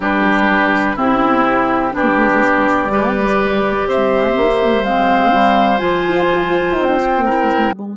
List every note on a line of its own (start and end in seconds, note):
0.00 0.96 G3
0.00 0.97 D4
0.00 0.96 G4
0.00 0.97 B4
0.96 1.93 C4
0.96 1.93 E4
0.96 1.91 E4
0.96 1.94 G4
1.91 2.89 B3
1.91 2.88 D4
1.91 2.92 G4
1.91 3.89 D5
2.89 3.86 G3
2.89 4.84 G4
2.89 3.88 B4
3.86 4.35 C4
3.86 7.25 C5
3.86 4.83 E5
4.36 4.83 A#3
4.83 5.32 G#3
4.83 5.77 C4
4.83 5.78 F5
5.32 5.80 G3
5.77 6.77 F3
5.77 7.22 F4
5.77 6.74 G#5
6.78 7.73 C4
6.78 7.73 G5
7.25 7.73 E4
7.25 7.73 A#4